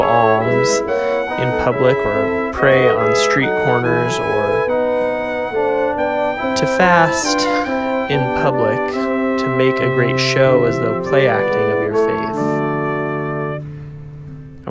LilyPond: <<
  \new Staff \with { instrumentName = "trumpet" } { \time 4/4 \tempo 4 = 141 cis''4 e''4 fis''2 | e''2 dis''4 e''4 | fis''4 gis''2 fis''4~ | fis''2 g''2 |
a''4 g''8 f''8 g''2 | d''4 e''2.~ | e''2 d''2 | cis''4 d''2. | }
  \new Staff \with { instrumentName = "horn" } { \time 4/4 gis'8 a'8 b'4 cis''4 b'8 a'8 | gis'4 a'4 b'2 | a'4 gis'8 a'8 b'2~ | b'4 c''4 d''4 c''4~ |
c''4 b'4 c''4 g'4~ | g'1~ | g'2~ g'8. f'16 e'4~ | e'4 fis'2. | }
  \new Staff \with { instrumentName = "trombone" } { \time 4/4 e'2. dis'4 | e'2 fis'4 gis'4 | dis'4 e'2 dis'4~ | dis'4 d'2 e'4 |
f'8 e'8 f'4 e'4 d'4~ | d'4 c'2.~ | c'2~ c'8 b4. | a1 | }
  \new Staff \with { instrumentName = "tuba" } { \time 4/4 cis'4 gis4 ais4 b4 | cis'4 c'4 b8 a8 gis4 | fis4 e8 fis8 gis8 a8 b4~ | b4 a4 b4 c'4 |
f'8 e'8 d'4 c'4 b4~ | b4 c'2 c4~ | c8 d8 e8 f8 g4 gis4 | a4 d2. | }
>>